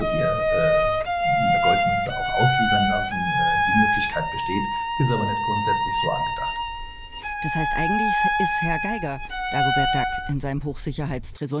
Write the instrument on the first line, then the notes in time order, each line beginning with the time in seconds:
violin
0.00 D#5
1.05 F5
2.08 F#5
3.10 G#5
4.11 A#5
7.23 G#5
9.29 F#5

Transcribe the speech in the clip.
du dir äh, eine Goldmünze auch ausliefern lassen. Äh, die Möglichkeit besteht, ist aber nicht grundsätzlich so angedacht. Das heißt, eigentlich ist Herr Geiger Dagobert Duck in seinem Hochsicherheitstresor,